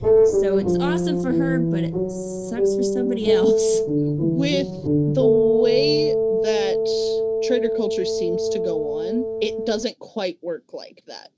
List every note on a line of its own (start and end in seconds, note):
0.02 0.31 A3
0.31 0.64 G3
0.65 1.27 F3
1.27 1.92 E3
1.93 2.56 F#3
2.56 3.21 G3
3.25 3.87 A3
3.87 4.18 D3
4.18 4.50 E3
4.50 4.83 F#3
4.85 5.17 D3
5.19 9.83 A3